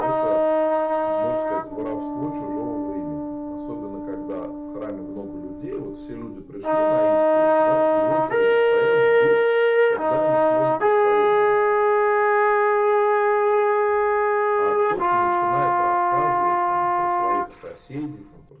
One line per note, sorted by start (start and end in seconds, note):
0.00 1.65 D#4
1.65 6.63 D4
6.63 8.30 D#4
8.30 9.97 A#4
9.97 10.80 D#4
10.80 14.97 G#4
14.99 17.49 F4